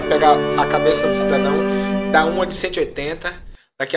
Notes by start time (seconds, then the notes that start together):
0.00 D3 A3 F#4 D5
1.01 G3 B3 G4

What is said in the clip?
pega a cabeça do cidadão, dá uma de 180, daqui